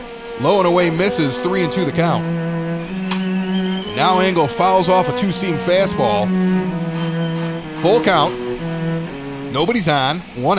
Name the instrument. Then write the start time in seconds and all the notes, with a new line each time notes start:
cello
0.00 A#3
1.00 B3
1.90 E3
2.89 F#3
3.83 G#3
4.31 A#3
4.79 B3
5.26 A#3
5.74 G#3
6.23 F#3
6.69 E3
7.62 D#3
8.11 B2
8.58 E3
9.10 C#3